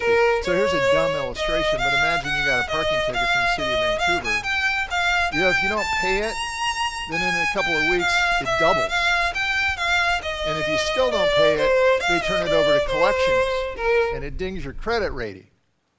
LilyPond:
\new Staff \with { instrumentName = "violin" } { \time 4/4 \tempo 4 = 135 ais'4 cis''2 dis''4 | f''4 fis''4 dis''4 f''4 | dis''4 f''8 gis''8 g''4 f''4 | g''4 a''4 ais''2 |
gis''4 g''4 f''4 e''4 | f''4 g''4 f''4 dis''4~ | dis''4 d''4 c''4 f''8 dis''8 | d''4 c''2 ais'4 | }